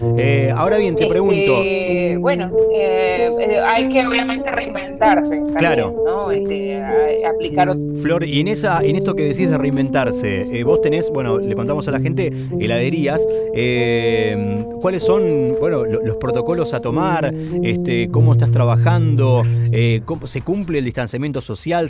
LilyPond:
\new Staff \with { instrumentName = "tuba" } { \time 4/4 \tempo 4 = 96 ais,4 ais8 a8 g4 f4 | a4 ais4 c'4 cis'4 | d'4 ais8 a8 g4 a4 | d2 g4 c'4 |
b4 a4 g4 c4 | f4 a4 ais2 | a2 ais4 dis4 | f4 ais,2. | }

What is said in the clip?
Eh, ahora bien, te Este, pregunto. Bueno, eh, eh, hay que obviamente reinventarse. también, Claro. ¿no? Este, a- aplicar ot- Flor, y en esa, en esto que decís de reinventarse, eh, vos tenés, bueno, le contamos a la gente, heladerías, ¿cuáles son, bueno, lo- los protocolos a tomar? Este, ¿Cómo estás trabajando? ¿cómo- ¿Se cumple el distanciamiento social?